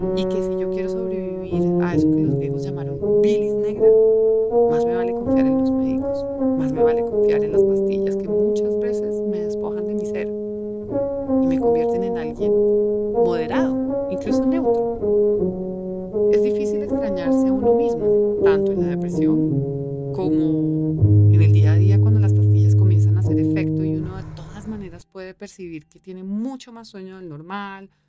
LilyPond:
\new Staff \with { instrumentName = "tuba" } { \time 4/4 \tempo 4 = 80 fis2 f8 dis8 cis4 | gis4 a4 ais4 c'4 | cis'8 c'8 ais8 gis8 g4 gis4~ | gis2~ gis8 cis'8 c'8 ais8~ |
ais8 gis4 ais8 c'8 cis'8 c'8 ais8 | gis8 fis4 gis4 cis'8 c'8 ais8 | gis8 g8 f8 dis8 cis4 dis4 | gis,2. dis4 | }